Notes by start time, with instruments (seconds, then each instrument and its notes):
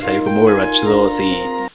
0.00 tuba D#4, trombone F4, horn A#4, trumpet F5
0.25 trumpet G5
0.46 trumpet G#5
0.85 tuba D4, trumpet A#5
1.29 tuba C4